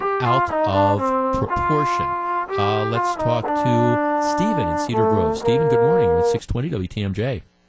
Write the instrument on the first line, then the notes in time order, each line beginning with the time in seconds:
trombone
0.00 G4
0.25 F4
0.49 D#4
0.72 D4
0.97 C4
1.49 F4
2.48 G4
2.94 F4
3.17 D#4
3.46 D4
4.91 A3
5.41 A#3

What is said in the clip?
out of proportion. Uh, let's talk to Stephen in Cedar Grove. Stephen, good morning. You're on 620 WTMJ.